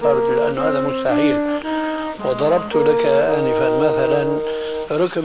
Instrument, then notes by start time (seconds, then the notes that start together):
bassoon
0.00 A#3
0.55 C4
1.08 D4
1.62 D#4
2.18 G#3
2.71 A#3
3.25 D#3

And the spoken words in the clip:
فرد لأنه هذا مستحيل. وضربت لك آنفا مثلا ركن